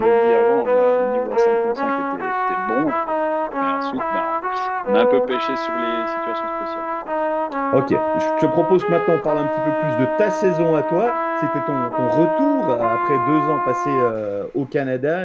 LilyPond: \new Staff \with { instrumentName = "trombone" } { \time 4/4 \tempo 4 = 136 ais4. b4. ais4 | cis'4 fis'4. e'8 dis'4 | cis'4 e'4 fis'4 b4 | e'1 |
dis'4 cis'4 dis'2 | gis'4 dis'2.~ | dis'4 e'2 dis'4~ | dis'4 f'2. | }